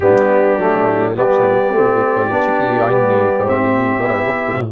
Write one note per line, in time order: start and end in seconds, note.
0.00 0.57 G3
0.00 0.59 B3
0.00 1.14 D4
0.00 1.13 G4
0.57 1.15 F#3
0.57 1.15 A3
1.14 1.70 G3
1.14 1.73 B3
1.14 4.61 G4
1.14 3.48 D5
1.70 2.28 A3
1.70 2.30 C4
2.30 2.88 B3
2.30 2.88 D4
2.88 3.45 G3
2.88 3.46 B3
3.47 4.03 C4
3.47 4.01 C4
3.47 4.61 E5
4.01 4.59 B3
4.01 4.60 E4